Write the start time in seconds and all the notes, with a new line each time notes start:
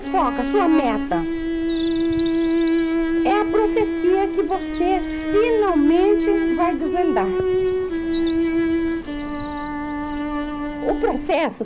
0.03 C#4
1.10 E4
4.53 D#4
5.67 E4
6.80 F#4
7.89 E4
9.05 D4